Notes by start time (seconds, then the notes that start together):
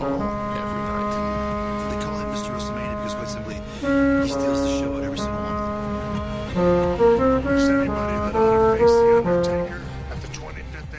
0.00 C#3
0.18 G#3
3.81 C#4
4.28 C#3
5.16 G#3
6.54 F3
6.97 A#3
7.17 C4
7.43 C#4
7.86 G#3
8.32 A3
8.77 A#3
9.23 F3